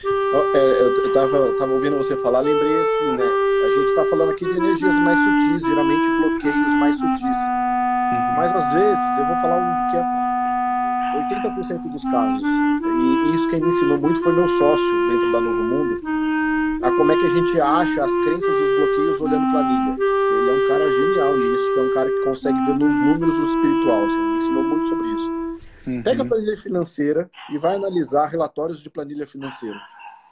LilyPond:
\new Staff \with { instrumentName = "clarinet" } { \time 4/4 \tempo 4 = 75 g'2. a'4 | g'4. fis'16 e'16 d'4 e'4 | d'8. c'16 b2.~ | b2. c'8 d'8 |
e'4 f'8 e'16 f'2~ f'16 | dis'4 f'4 dis'8 f'8 g'4 | c'4 g'2. | c'8 d'8 e'2. | }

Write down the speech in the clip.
É, eu estava tava ouvindo você falar, lembrei assim, né? A gente está falando aqui de energias mais sutis, geralmente bloqueios mais sutis. Uhum. Mas às vezes, eu vou falar um que é 80% dos casos, e isso quem me ensinou muito foi meu sócio dentro da Novo Mundo, a como é que a gente acha as crenças e os bloqueios olhando planilha. Que ele é um cara genial nisso, que é um cara que consegue ver nos números o espiritual, assim, me ensinou muito sobre isso. Uhum. Pega a planilha financeira e vai analisar relatórios de planilha financeira.